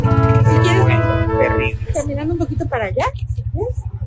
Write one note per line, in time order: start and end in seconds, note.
0.00 0.42 A2
0.00 0.42 C#4
0.00 0.43 E4
0.00 0.42 A4
0.42 0.86 A3
0.42 1.72 E4
0.42 0.85 A4
0.42 0.85 C#5
0.85 1.26 G#3
0.85 1.27 B4
0.85 1.28 E5
1.26 1.68 A3
1.26 1.69 A4
1.26 1.73 C#5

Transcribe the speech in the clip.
Pero quieres, fue vamos- terrible. Caminando un poquito para allá.